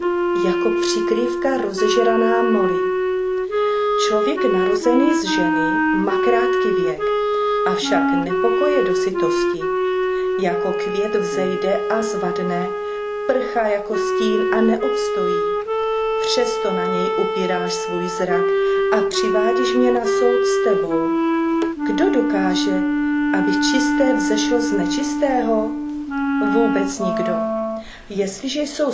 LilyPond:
\new Staff \with { instrumentName = "clarinet" } { \time 4/4 \tempo 4 = 69 f'2 fis'2 | gis'4 fis'8 e'8 dis'4 fis'4 | gis'4 cis'8 fis'4 f'8 fis'4 | gis'1 |
fis'4 gis'4 a'2~ | a'4 g'4 fis'4 g'4 | e'4 d'2.~ | d'2 cis'4 a4 | }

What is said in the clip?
jako přikrývka rozežraná moli. Člověk narozený z ženy má krátký věk, avšak nepokoje do sytosti. Jako květ vzejde a zvadne, prchá jako stín a neobstojí. Přesto na něj upíráš svůj zrak a přivádíš mě na soud s tebou. Kdo dokáže, aby čisté vzešlo z nečistého? Vůbec nikdo. Jestliže jsou